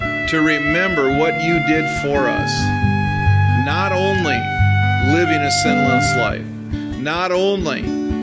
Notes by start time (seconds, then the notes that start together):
0.00 E5
1.03 F5
2.13 G#5
4.23 F#5
5.25 F5